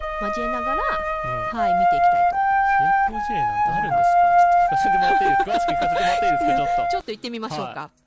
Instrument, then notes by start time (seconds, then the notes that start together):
flute
0.00 D#5
1.55 F5
2.31 G5
3.12 G#5
3.90 F5
4.68 G5
5.47 F5